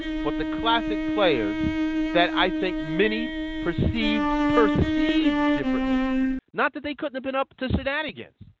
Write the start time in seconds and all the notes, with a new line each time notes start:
0.00 D#4
4.00 D4
4.81 D#4
5.22 D4
5.62 C4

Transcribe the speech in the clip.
but the classic players that I think many perceived perceived differently. Not that they couldn't have been up to shenanigans.